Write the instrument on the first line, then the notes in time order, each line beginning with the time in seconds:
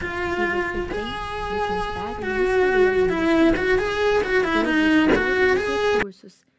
cello
0.01 F4
0.91 G#4
2.22 F#4
3.09 E4
3.56 F#4
3.78 G#4
4.23 F#4
4.44 E4
4.64 D#4
5.15 F#4
5.57 G#4